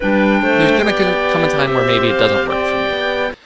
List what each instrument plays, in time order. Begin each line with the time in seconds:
0.00 cello G3, clarinet D4 B4, oboe G5
0.42 cello A3, clarinet C5
0.81 cello B3, clarinet G4 D5
1.65 cello C4, clarinet C5, oboe E5
2.07 oboe F5
2.47 clarinet D5, oboe G5
2.89 cello B3